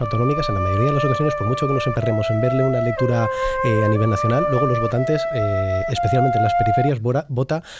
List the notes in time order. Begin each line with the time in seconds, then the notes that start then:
0.00 D5
1.99 E5
2.96 C5
3.94 D5
4.94 E5
5.94 F5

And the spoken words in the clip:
autonómicas en la mayoría de las ocasiones por mucho que nos emperremos en verle una lectura eh, a nivel nacional, luego los votantes especialmente en las periferias vota